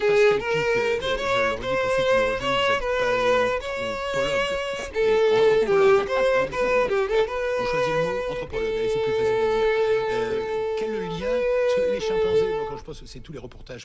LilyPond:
\new Staff \with { instrumentName = "violin" } { \time 4/4 \tempo 4 = 150 gis'4 ais'4. c''8 cis''4 | c''2 cis''4 b'4~ | b'4 cis''2.~ | cis''16 a'2 g'4 c''8.~ |
c''16 b'4 g'8 a'8 b'4.~ b'16~ | b'4~ b'16 a'2~ a'8.~ | a'1 | b'2 a'2 | }